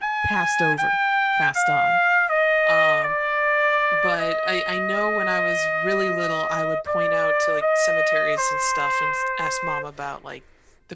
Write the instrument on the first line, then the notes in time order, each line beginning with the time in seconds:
trumpet
0.00 G#5
0.77 G5
1.54 F5
2.29 D#5
3.02 D5
4.18 D#5
6.86 D5
7.61 D#5
8.37 C5